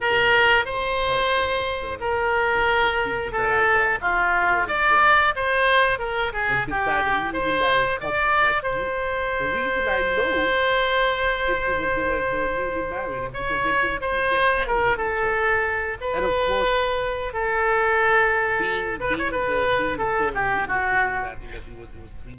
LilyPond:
\new Staff \with { instrumentName = "oboe" } { \time 4/4 \tempo 4 = 90 ais'4 c''2 ais'4~ | ais'4 a'4 f'4 d''4 | c''4 ais'8 gis'8 g'4 c''4 | d''4 c''2.~ |
c''1 | cis''4 c''4 ais'8 a'4. | b'2 a'2~ | a'8 b'16 cis''16 b'4 a'8 g'8 fis'4 | }